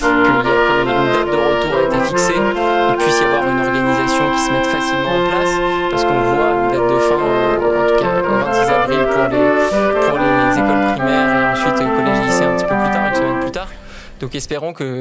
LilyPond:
<<
  \new Staff \with { instrumentName = "flute" } { \time 4/4 \tempo 4 = 142 ais'4 d''4 f''8 dis''8 d''4 | c''2 f''4 g''4~ | g''1 | a''2 f''2 |
d''4 dis''4 d''4 c''4 | f''4 e''4 d''2 | g''4 f''4 e''2~ | e''4 d''2 c''4 | }
  \new Staff \with { instrumentName = "oboe" } { \time 4/4 f'4 ais'4 c''4 ais'4~ | ais'8 a'16 g'16 a'8 ais'8 c''4 d''4 | c''1~ | c''1 |
ais'4 c''4 ais'4 a'8 ais'8 | c''8 d''8 c''8 ais'8 a'4 b'8 c''8 | d''4 b'4 g'2 | a'2 g'2 | }
  \new Staff \with { instrumentName = "clarinet" } { \time 4/4 d'4 f'2. | g'8 c'8 f'2.~ | f'4 e'2. | f'1~ |
f'1 | a'4 g'4 fis'4 g'4 | d'2 c'2~ | c'2 b4 e'4 | }
  \new Staff \with { instrumentName = "bassoon" } { \time 4/4 ais,4 ais4 a4 ais4 | e4 f8 g8 a4 ais4 | c'1 | f2 a2 |
ais4 a4 ais4 f8 g8 | a8 b8 c'8 cis'8 d'4 g8 a8 | b4 g4 c'4. b8 | a8 g8 f4 g4 c4 | }
>>